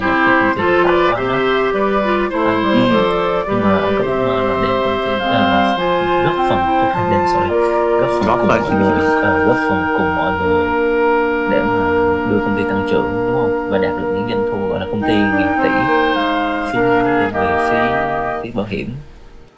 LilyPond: <<
  \new Staff \with { instrumentName = "flute" } { \time 4/4 \tempo 4 = 104 c''4. d''8 e''4 d''4 | c''4 d''2 e''4~ | e''4 f''4 gis''4 g''4 | a''4 d''2 g''4~ |
g''2 f''2~ | f''1~ | f''2 g''2 | f''2 dis''2 | }
  \new Staff \with { instrumentName = "oboe" } { \time 4/4 g'4 a'8 b'8 c''4 b'4 | c''2 b'4 c''4~ | c''1~ | c''4 ais'2.~ |
ais'1~ | ais'1~ | ais'2. c''4~ | c''4 ais'8 gis'8 g'2 | }
  \new Staff \with { instrumentName = "clarinet" } { \time 4/4 e'4 f'4 g'4. f'8 | e'4 a'4 g'2~ | g'4 c'4 f'4. e'8 | f'2. dis'4~ |
dis'2 d'2~ | d'1~ | d'2 dis'2~ | dis'4 d'4 ais2 | }
  \new Staff \with { instrumentName = "bassoon" } { \time 4/4 c'4 f4 c4 g4 | a8 g8 f4 g4 c'4~ | c'4 gis8 g8 f4 c'4 | f4 ais4 ais,4 dis4~ |
dis2 ais2~ | ais1~ | ais2 dis'8 d'8 c'8 ais8 | gis4 ais4 dis2 | }
>>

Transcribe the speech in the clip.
nhập cái công ty hiện tại của anh á anh có, ừ. nhưng mà anh có ước mơ là đem công ty uh, là góp phần chứ đem sorry góp phần góp cùng phần. mọi người uh, góp phần cùng mọi người để mà đưa công ty tăng trưởng đúng không và đạt được những doanh thu gọi là công ty ngàn tỷ phí mới đem về phí phí bảo hiểm